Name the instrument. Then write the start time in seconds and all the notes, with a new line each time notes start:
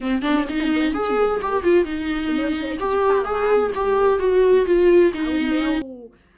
viola
0.01 C4
0.22 D4
0.49 D#4
0.93 G#4
1.41 G4
1.63 F4
1.84 D#4
2.79 G4
3.24 G#4
3.74 G4
4.19 F#4
4.65 F4
5.13 D#4